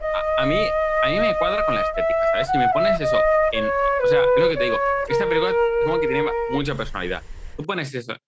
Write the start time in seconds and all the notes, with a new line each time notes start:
0.00 D#5
1.93 E5
2.46 F#5
2.72 E5
2.99 D#5
3.52 C#5
3.99 B4
4.55 C#5
5.08 A#4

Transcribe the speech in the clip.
A, a mí, a mí me cuadra con la estética, ¿sabes? Si me pones eso en... O sea, es lo que te digo. Esta película es como que tiene mucha personalidad. Tú pones eso.